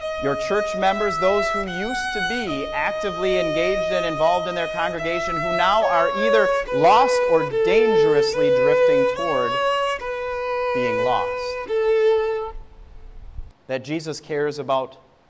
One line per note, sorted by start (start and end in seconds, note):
0.00 0.82 D#5
0.82 1.66 E5
1.67 2.47 F#5
2.47 4.97 D#5
4.98 5.81 E5
5.81 6.65 C#5
6.67 7.50 B4
7.51 8.32 A4
8.32 9.15 B4
9.15 9.98 C#5
10.00 11.66 B4
11.67 12.51 A4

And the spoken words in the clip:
your church members, those who used to be actively engaged and involved in their congregation, who now are either lost or dangerously drifting toward being lost. That Jesus cares about